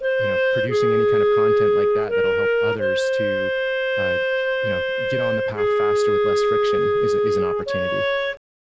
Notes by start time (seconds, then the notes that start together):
0.00 C5
0.68 G#4
2.08 A#4
2.78 C5
5.54 G#4
7.65 C#5